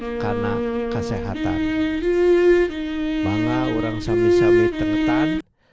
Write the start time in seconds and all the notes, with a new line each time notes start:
0.00 A#3
1.34 D#4
2.02 F4
2.69 D#4
4.07 F4
4.72 D#4